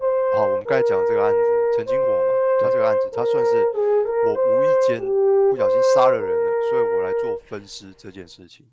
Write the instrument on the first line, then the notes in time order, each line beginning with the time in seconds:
horn
0.00 C5
0.65 A#4
1.86 C5
3.12 A#4
3.74 G#4
4.05 A#4
4.35 C5
4.98 G4
5.57 C5
6.19 A#4